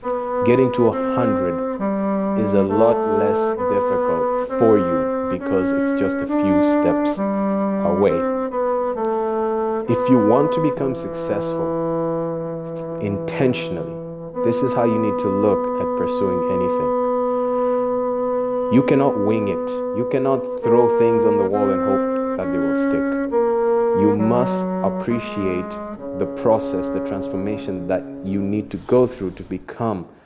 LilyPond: \new Staff \with { instrumentName = "bassoon" } { \time 4/4 \tempo 4 = 67 b4 c'4 g4 a4 | b4 c'4 cis'4 d'4 | g4 c'8 b8 a4 b4 | e1 |
b1~ | b2. ais4 | c'4 cis'4 ais4 fis4 | gis4 cis2. | }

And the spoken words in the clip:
Getting to a hundred is a lot less difficult for you because it's just a few steps away. If you want to become successful intentionally this is how you need to look at pursuing anything. You cannot wing it. You cannot throw things on the wall and hope that they will stick. You must appreciate the process, the transformation that you need to go through to become